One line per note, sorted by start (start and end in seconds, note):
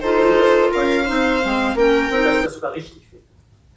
0.00 0.72 D#4
0.00 1.05 F4
0.00 0.71 A4
0.00 0.70 C5
0.71 1.09 C#4
0.71 1.05 A#4
0.71 1.77 F5
1.05 1.44 C4
1.05 1.40 D#4
1.05 1.75 C5
1.41 1.74 G#3
1.41 1.76 C4
1.74 2.09 A#3
1.74 2.11 C#4
1.74 2.45 A#4
1.74 2.46 G5
2.09 2.44 C4
2.09 2.46 D#4